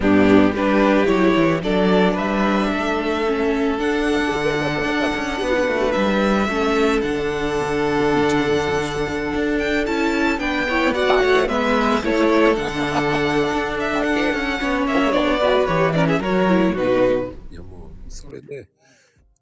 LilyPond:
<<
  \new Staff \with { instrumentName = "violin" } { \time 4/4 \tempo 4 = 111 g'4 b'4 cis''4 d''4 | e''2. fis''4~ | fis''2. e''4~ | e''4 fis''2.~ |
fis''4.~ fis''16 g''8 a''4 g''8.~ | g''16 fis''4 e''4 cis''4 fis''8.~ | fis''4. e''8 fis''4. e''8 | d''4 cis''8 d''16 e''16 cis''4 b'4 | }
  \new Staff \with { instrumentName = "violin" } { \time 4/4 d'4 g'2 a'4 | b'4 a'2.~ | a'2 b'2 | a'1~ |
a'2.~ a'16 b'8 cis''16~ | cis''16 d''8 cis''8 b'4 a'4.~ a'16~ | a'2. cis''4~ | cis''8 b'4 ais'16 gis'16 ais'4 fis'4 | }
  \new Staff \with { instrumentName = "viola" } { \time 4/4 b4 d'4 e'4 d'4~ | d'2 cis'4 d'4~ | d'1 | cis'4 d'2.~ |
d'2~ d'16 e'4 d'8 e'16~ | e'16 fis'4 b4 e'4 d'8.~ | d'2. cis'4 | d'8 fis'8 g'8 cis'8 fis'8 e'8 dis'4 | }
  \new Staff \with { instrumentName = "cello" } { \time 4/4 g,4 g4 fis8 e8 fis4 | g4 a2 d'4 | d4 d'8 cis'8 b8 a8 g4 | a4 d2.~ |
d4~ d16 d'4 cis'4 b8.~ | b8. a8 gis4 a4 d8.~ | d4 d'4. cis'8 b8 ais8 | b4 e4 fis4 b,4 | }
>>